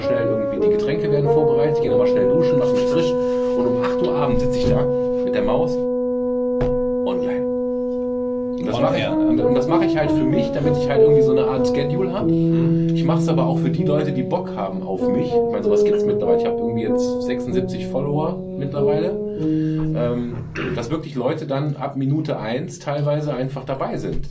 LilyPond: \new Staff \with { instrumentName = "tuba" } { \time 4/4 \tempo 4 = 96 cis'4 gis4 ais4 b4~ | b1~ | b1~ | b2 cis'8 dis'8 b8 e'8 |
dis'8 cis'8 b8 a4 b4 e8~ | e2 fis2 | b8 ais8 gis4 ais4 b4 | fis2 gis4 dis4 | }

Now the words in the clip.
schnell irgendwie die Getränke werden vorbereitet, ich gehe nochmal schnell duschen, mache mich frisch und um 8 Uhr abends sitze ich da mit der Maus online. Und das mache ich, ja. und- und das mache ich halt für mich, damit ich halt irgendwie so eine Art Schedule habe. Ich mache es aber auch für die Leute, die Bock haben auf mich. Ich meine, sowas gibt's mittlerweile. Ich habe irgendwie jetzt 76 Follower mittlerweile. Ähm, dass wirklich Leute dann ab Minute eins teilweise einfach dabei sind.